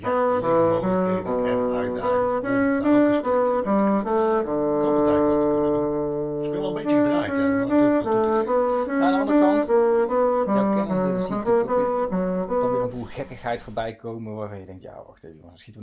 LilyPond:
\new Staff \with { instrumentName = "bassoon" } { \time 4/4 \tempo 4 = 149 b4 e4 fis4 b,4~ | b,4 b4 cis'4 d'4 | b4 g4 a4 d4~ | d1~ |
d4 d'4 cis'4 d'4 | a4 b4 cis'4 d'4 | ais4 b4 g4 fis4 | gis8 ais8 b4 fis4 b4 | }